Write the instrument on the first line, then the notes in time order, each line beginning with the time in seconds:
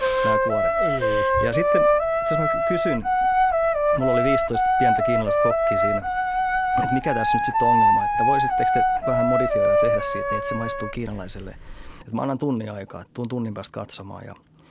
flute
0.00 C5
0.49 E5
1.00 C5
1.52 D5
1.99 E5
3.02 F#5
3.51 E5
3.74 D5
3.99 E5
4.52 F#5
4.98 E5
5.25 D5
5.50 E5
6.01 F#5
7.02 G#5
7.52 A5
7.99 G#5
8.49 F#5
9.01 E5
9.49 D5
9.97 C#5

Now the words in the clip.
nämä kuoret. Niin ja sitten itse asiassa mä kysyn, mulla oli 15 pientä kiinalaista kokkia siinä, että mikä tässä nyt sitten on ongelma, että voisitteko te vähän modifioida ja tehdä siitä niin, että se maistuu kiinalaiselle. Että mä annan tunnin aikaa, että tuun tunnin päästä katsomaan ja